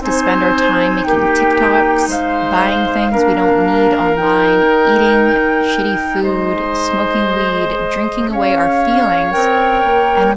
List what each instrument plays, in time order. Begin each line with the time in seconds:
0.00 bassoon C4, clarinet D#4, oboe C5, flute G#5
1.03 bassoon A#3, oboe G4, flute G5
2.07 bassoon G#3, oboe C5, flute F5
3.11 bassoon A#3, clarinet D4, oboe A#4
4.16 bassoon D#3, clarinet D#4, flute G5
6.21 bassoon G#3, oboe C5, flute D#5
7.25 clarinet G#4
8.27 bassoon C#4, oboe C#5, flute F5
9.31 bassoon C4, clarinet A#4, flute G5
9.83 bassoon A#3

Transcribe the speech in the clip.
to spend our time making TikToks, buying things we don't need online, eating shitty food, smoking weed, drinking away our feelings, and